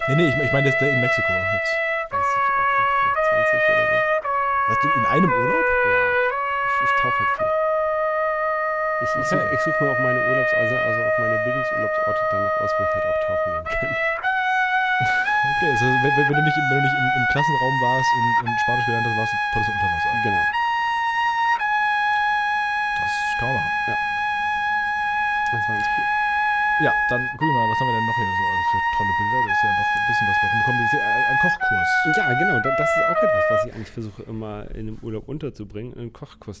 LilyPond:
\new Staff \with { instrumentName = "trumpet" } { \time 4/4 \tempo 4 = 57 e''2 cis''4 dis''4 | cis''4 b'4 cis''4 dis''4~ | dis''1~ | dis''4 e''8 fis''4 gis''4 fis''8~ |
fis''8 ais''4 gis''2 ais''8~ | ais''8 gis''2.~ gis''8~ | gis''2 ais''2 | gis''2 fis''4 e''8 dis''8 | }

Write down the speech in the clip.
Nee, nee, ich, ich meine, das ist der in Mexiko jetzt. Weiß ich auch nicht, vielleicht 20 oder so. Weißt du, in einem Urlaub? Ja, ich, ich tauche halt viel. Ich, ich okay. suche such mir auch meine Urlaubs, also, also auch meine Bildungsurlaubsorte danach aus, wo ich halt auch tauchen gehen kann. Okay, also wenn, wenn du nicht, wenn du nicht im, im, Klassenraum warst und, und Spanisch gelernt hast, warst du potenziell unter Wasser. Genau. Das kann man machen. Ja. Das war ganz cool. Ja, dann guck ich mal, was haben wir denn noch hier so für tolle Bilder? Das ist ja noch ein bisschen was bei rumgekommen. Ich sehe einen Kochkurs. Ja, genau. Das ist auch etwas, was ich eigentlich versuche, immer in einem Urlaub unterzubringen, einen Kochkurs